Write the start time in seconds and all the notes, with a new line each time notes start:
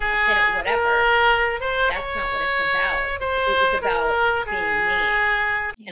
0.00 G#4
0.65 A#4
1.60 C5
1.94 C#5
3.19 C5
3.82 A#4
4.45 G#4